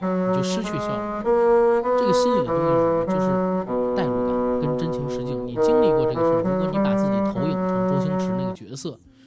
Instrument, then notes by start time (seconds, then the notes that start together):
bassoon
0.01 F#3
0.63 G#3
1.24 A#3
1.82 B3
2.45 E3
3.06 F#3
3.65 B2
5.54 D#3
6.13 E3
6.42 F#3
6.72 G3
7.34 F#3